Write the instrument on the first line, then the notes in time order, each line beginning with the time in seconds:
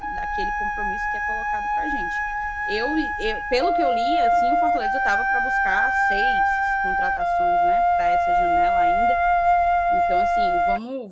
flute
0.00 G#5
3.58 F5
4.78 G5
7.18 F5